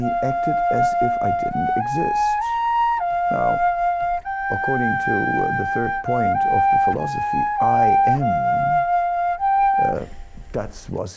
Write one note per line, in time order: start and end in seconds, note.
0.00 1.50 F5
1.50 1.79 F#5
1.79 2.40 G#5
2.40 2.99 A#5
2.99 4.20 F5
4.23 6.04 G5
6.04 6.33 F5
6.33 6.94 G5
6.97 7.57 G#5
7.57 8.17 G5
8.18 9.37 F5
9.37 9.97 G5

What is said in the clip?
he acted as if I didn't exist. Now according to the third point of the philosophy I am uh, that was